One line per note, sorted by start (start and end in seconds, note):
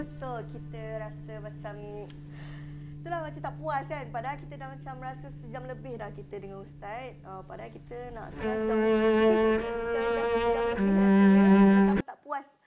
0.00 8.40 D3
8.41 9.59 A3
9.59 10.76 A#3
10.76 11.96 G3